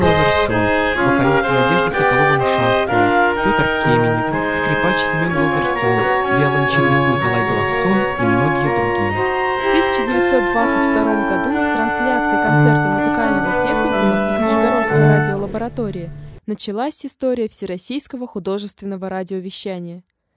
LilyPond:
<<
  \new Staff \with { instrumentName = "clarinet" } { \time 4/4 \tempo 4 = 125 dis''4 c''4 f''2 | g''4 dis''4 f''4 g''4~ | g''4 gis''2. | ais''4 gis''2 ais''4~ |
ais''4 gis''4 ais''2~ | ais''4 a''2 g''4 | fis''1~ | fis''4 e''2 fis''4 | }
  \new Staff \with { instrumentName = "oboe" } { \time 4/4 c''4 gis'4. ais'8 c''4 | d''4 c''4 ais'2~ | ais'4 c''2 cis''4~ | cis''1~ |
cis''2. c''4~ | c''2 a'2~ | a'1 | b'2 a'2 | }
  \new Staff \with { instrumentName = "saxophone" } { \time 4/4 gis'4 dis'4 f'8 g'8 gis'4 | g'2 f'4 dis'4~ | dis'2. f'4 | fis'2 f'4 fis'4~ |
fis'4 f'2 fis'4 | g'4 f'4 e'2 | d'1~ | d'2 cis'4 a4 | }
  \new Staff \with { instrumentName = "double bass" } { \time 4/4 gis2 cis'4 c'4 | b4 c'4 d'4 dis'4 | dis4 gis2 cis'8 c'16 b16 | ais8 b8 cis'4 cis4 fis8 gis8 |
ais8 b8 cis'4 ais4 dis'4 | e'4 f'4 cis'2 | d'2 d4 d'8 cis'8 | b8 a8 g4 a4 d4 | }
>>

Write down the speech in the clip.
Лазерсон, вокалисты Надежда Соколова-Мшанская, Петр Кеменев, скрипач Семен Лазерсон, виолончелист Николай Глассон и многие другие. В 1922 году с трансляции концерта музыкального техникума из Нижегородской радиолаборатории началась история Всероссийского художественного радиовещания–